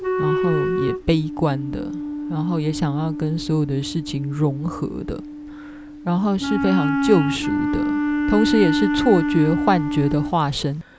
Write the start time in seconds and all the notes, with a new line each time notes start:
0.00 F#4
0.98 D4
6.39 C#4
7.39 D4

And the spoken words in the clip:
然后也悲观的，然后也想要跟所有的事情融合的，然后是非常救赎的，同时也是错觉、幻觉的化身。